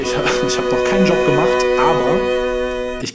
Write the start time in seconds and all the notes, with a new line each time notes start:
0.00 B3 F#4 B4 D#5